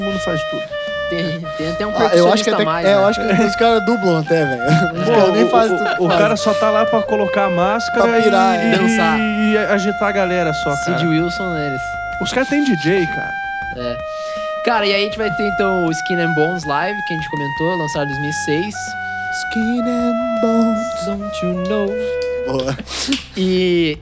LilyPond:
\new Staff \with { instrumentName = "clarinet" } { \time 4/4 \tempo 4 = 85 dis''4 d''4 dis''2 | f''2 g''8 f''8 dis''4 | f''8 dis''8 d''4 c''4 f''4 | g''4 f''2.~ |
f''4. g''2 dis''8~ | dis''4. f''4 fis''4 gis''8~ | gis''8 ais''4 gis''4 fis''4. | e''2 dis''8 cis''8 b'4 | }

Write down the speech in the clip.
mundo faz tudo. Tem, tem até um Ah, eu acho que percussionista até, mais, é, né? eu acho que os caras dublam até, velho. Os caras nem o- fazem o, tudo. o fazem. cara só tá lá pra colocar a máscara Pra e- pirar, e, é. Dançar. e agitar a galera só, cara. Sid Wilson neles. Os caras têm DJ, cara. É. Cara, e aí a gente vai ter então o Skin and Bones Live, que a gente comentou, lançado em 2006. Skin and bones. Don't you know? Boa. E,